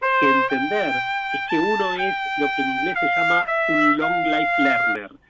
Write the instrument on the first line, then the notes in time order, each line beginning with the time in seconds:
trumpet
0.01 C5
0.49 G5
1.47 A5
1.97 G5
2.95 F5
3.46 E5
4.01 F5